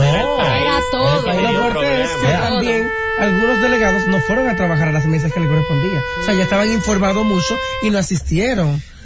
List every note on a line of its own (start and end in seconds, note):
0.04 1.34 B4
1.34 1.77 A#4
1.77 2.65 B4
2.65 5.29 A4
5.29 7.02 B4
7.02 7.91 C5